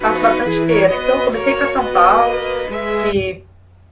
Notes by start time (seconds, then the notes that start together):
0.00 B3 D#4 F#4 B4
0.44 E3 E4 G#4
0.67 A#4 C#5
0.88 B3 F#4 B4 D#5
1.33 A#3 A#4 C#5
1.57 C#5
1.79 B3 B4 D#5
2.22 A#3
2.69 G#3 G#4 E5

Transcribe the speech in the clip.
Faço né? bastante feira. Então, comecei para São Paulo, que